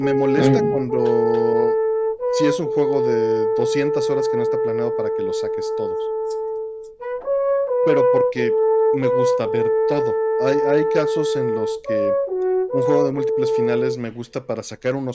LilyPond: \new Staff \with { instrumentName = "horn" } { \time 4/4 \tempo 4 = 137 gis'2 a'2~ | a'4 b'4 a'2~ | a'1~ | a'1 |
b'8 cis''4 b'4. a'4~ | a'8 b'4 a'2~ a'8~ | a'2. cis''4 | fis'4 b'4 a'2 | }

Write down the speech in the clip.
Me molesta hmm. cuando si es un juego de 200 horas que no está planeado para que lo saques todos. Pero porque me gusta ver todo. Hay, hay, casos en los que un juego de múltiples finales me gusta para sacar uno